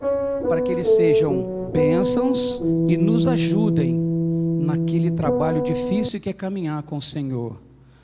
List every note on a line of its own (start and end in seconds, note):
0.01 0.43 C#4
0.43 0.83 B3
0.83 1.27 A3
1.28 1.72 F#3
1.74 2.60 B3
2.60 5.21 E3
5.24 6.09 B3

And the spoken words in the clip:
para que eles sejam bênçãos e nos ajudem naquele trabalho difícil que é caminhar com o Senhor.